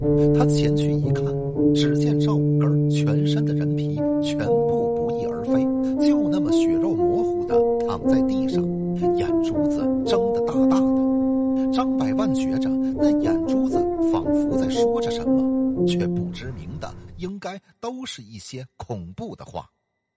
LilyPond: \new Staff \with { instrumentName = "tuba" } { \time 4/4 \tempo 4 = 118 d2 cis4 d4~ | d2.~ d8. d'16~ | d'8. ais2 c'4 d'16~ | d'8. e'4 f'4 ais4 c'16~ |
c'8. f4 f'8 e'8 d'8 c'8 ais16~ | ais8. c'2.~ c'16~ | c'4. d'8 e'8 c'8 f'8 e'8 | d'8 c'8 ais4 c'4 f4 | }